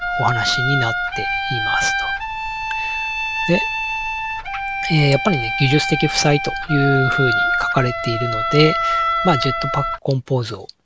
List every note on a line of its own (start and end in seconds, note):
0.00 1.11 F5
1.11 2.19 G5
2.19 4.41 A5
4.44 6.67 G5
6.68 7.75 F5
7.75 9.97 E5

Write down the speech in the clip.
お話になっていますと。で、えー、やっぱりね、技術的負債というふうに書かれているので、まあ、Jetpack Compose を